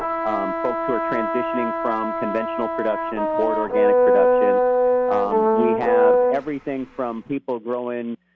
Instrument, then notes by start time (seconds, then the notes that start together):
trombone
0.00 E4
3.15 D#4
3.69 B3
5.29 A3
5.84 B3